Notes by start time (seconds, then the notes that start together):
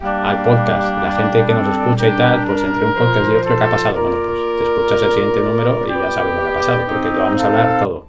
0.00 G3 A#3 D4 G4
1.47 C4 A4
1.96 D4 G4 A#4
2.48 A#4
2.94 F3 F4 C5
3.44 A4
3.93 A#3 A#4 D5
5.88 B3 G4
6.36 G4
6.85 C4 D#4 D#5
7.36 A4 F5